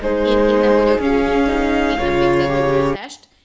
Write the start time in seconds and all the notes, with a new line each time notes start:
0.00 G#3 D#4 G#4 C5
0.99 C#4 F5
1.47 D#4
1.97 C#3 F4 C#5
2.48 G4